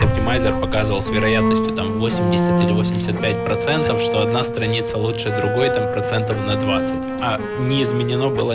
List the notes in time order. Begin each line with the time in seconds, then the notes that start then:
0.01 C4
1.05 A3
2.10 F3
3.18 A#3
5.26 B3
6.33 C4
7.38 G#3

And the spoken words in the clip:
Optimizer показывал с вероятностью там 80 или 85 процентов, что одна страница лучше другой там процентов на 20, а не изменено было